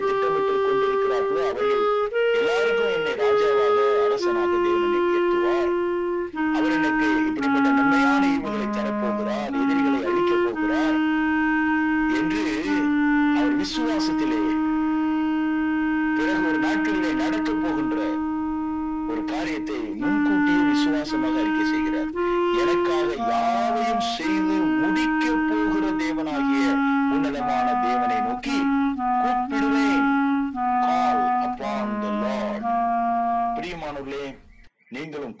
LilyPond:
\new Staff \with { instrumentName = "clarinet" } { \time 4/4 \tempo 4 = 57 g'4. gis'8 ais'4 gis'4 | f'2 dis'4 cis'4 | gis4 cis'8 f'8 dis'2 | d'4 dis'2.~ |
dis'2. d'4 | dis'4 f'4 ais4 dis'4~ | dis'4 cis'4 b4 cis'8 b8 | cis'4 b4 gis4 ais4 | }